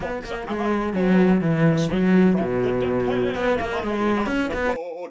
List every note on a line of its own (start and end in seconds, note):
0.00 0.23 B3
0.24 0.47 A#3
0.48 0.93 G#3
0.93 1.40 F#3
1.40 1.88 E3
1.91 2.39 F#3
2.40 3.34 B2
3.34 3.58 B3
3.60 3.82 A#3
3.82 4.26 G#3
4.26 4.50 C#4
4.53 4.76 B3